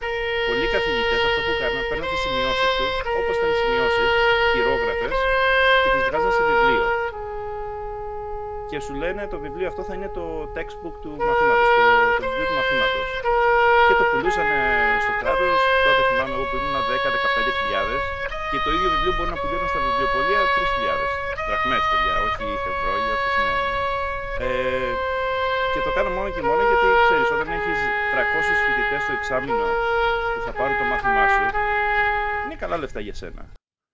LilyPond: \new Staff \with { instrumentName = "oboe" } { \time 4/4 \tempo 4 = 59 ais'2 c''4 ais'4~ | ais'4 c''4 ais'4 gis'4~ | gis'2. ais'4 | c''4 ais'4 gis'4 c''4 |
cis''2 dis''4 cis''4~ | cis''4 dis''4 cis''2 | c''2 ais'4 gis'4~ | gis'4 ais'4 gis'8 g'8 gis'4 | }